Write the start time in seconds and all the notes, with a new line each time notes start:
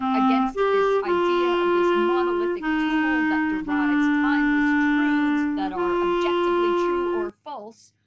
0.00 C4
0.54 G4
1.04 F4
2.59 D#4
3.64 D4
5.74 F4